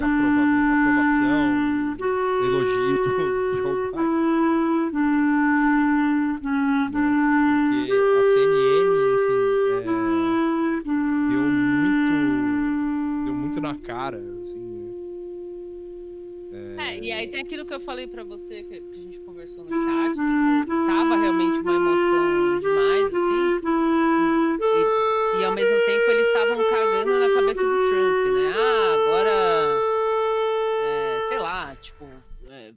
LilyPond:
\new Staff \with { instrumentName = "clarinet" } { \time 4/4 \tempo 4 = 61 d'2 fis'2 | e'4 d'4. cis'8 d'4 | g'2 e'4 d'4~ | d'2 f'2~ |
f'1 | e'8 d'8 e'4 f'4 g'8 f'8 | e'4 a'4 ais'4 a'8 g'8 | fis'4 a'2. | }